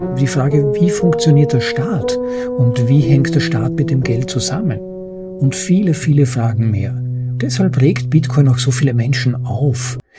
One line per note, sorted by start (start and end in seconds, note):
0.00 0.47 F#3
0.50 0.99 G#3
0.99 1.99 A#3
2.00 3.00 B3
3.01 4.01 E3
4.01 6.00 F#3
6.00 10.00 B2